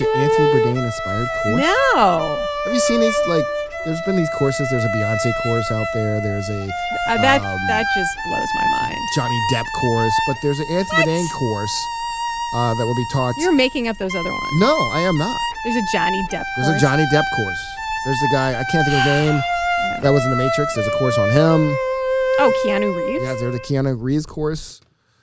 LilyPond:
\new Staff \with { instrumentName = "violin" } { \time 4/4 \tempo 4 = 81 a'4 e''2 d''4~ | d''4 e''2.~ | e''4 f''4 g''4 a''4 | ais''4 a''4 ais''2~ |
ais''2. c'''4~ | c'''8 ais''8 a''4 g''2 | a''4 g''4 f''4 e''4 | d''4 c''2. | }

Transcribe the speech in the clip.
an Anthony Bourdain inspired course? no, Have you seen these? Like, there's been these courses. There's a Beyonce course out there. There's a uh, that Um, that just blows my mind. Johnny Depp course, but there's an Anthony What? Bourdain course uh, that will be taught. You're making up those other ones. no, I am not. There's a Johnny Depp Course. There's a Johnny Depp course. There's a guy I can't think of his name. That was in the Matrix. There's a course on him. Oh, Keanu Reeves. Yeah, there's a Keanu Reeves course.